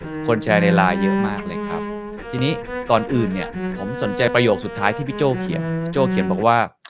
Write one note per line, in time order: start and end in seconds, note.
0.02 0.46 D#3
0.47 0.88 F3
0.88 1.29 G3
1.29 2.18 G#3
2.21 2.65 A#3
2.66 2.87 B3
2.87 3.09 A#3
3.11 3.31 G#3
3.31 3.53 A#3
3.54 3.75 F#3
3.75 4.62 B3
4.62 5.06 A#3
5.07 5.29 G#3
5.33 5.49 F#3
5.49 5.93 E3
5.95 6.39 F#3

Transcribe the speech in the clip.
คนแชร์ในไลน์เยอะมากเลยครับทีนี้ก่อนอื่นเนี่ยผมสนใจประโยคสุดท้ายที่พี่โจเขียนโจเขียนบอกว่า